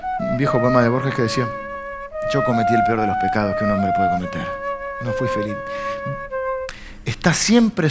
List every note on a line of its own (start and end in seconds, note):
0.00 0.18 F#5
0.18 0.39 E5
0.42 0.84 D#5
0.84 2.09 C#5
2.11 2.51 D#5
2.51 2.93 F5
2.94 3.36 F#5
3.39 3.77 D#5
3.77 4.19 F5
4.21 5.05 C#5
5.05 5.47 C5
5.47 6.30 C#5
6.30 6.72 C5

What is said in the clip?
viejo poema de Borges que decía, yo cometí el peor de los pecados que un hombre puede cometer. No fui feliz. Está siempre